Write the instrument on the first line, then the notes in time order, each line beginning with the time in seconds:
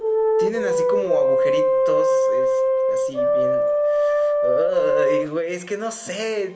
horn
0.00 A4
0.53 B4
1.05 C5
3.14 D5
4.72 C5